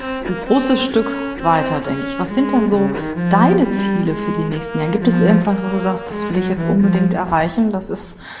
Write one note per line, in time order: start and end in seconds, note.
0.00 0.23 C4
0.27 0.46 A#3
0.46 0.91 C4
0.92 1.37 C#4
1.39 1.82 C4
1.82 2.27 C#4
2.28 2.71 G#3
2.71 2.94 C#3
2.98 3.15 D#3
3.15 3.60 F3
3.62 4.06 G3
4.06 4.51 G#3
4.55 5.00 A#3
5.00 5.45 F3
5.45 6.11 A#3
6.11 6.33 G#3
6.35 6.56 F#3
6.56 6.79 E3
6.81 7.26 F3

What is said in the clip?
ein großes Stück weiter, denke ich. Was sind denn so deine Ziele für die nächsten Jahre? Gibt es irgendwas, wo du sagst, das will ich jetzt unbedingt erreichen? Das ist,